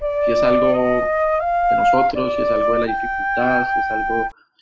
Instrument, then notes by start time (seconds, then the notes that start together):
flute
0.00 D5
0.72 D#5
1.40 F5
2.13 D5
2.86 G5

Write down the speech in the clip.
si es algo de nosotros, si es algo de la dificultad, si es algo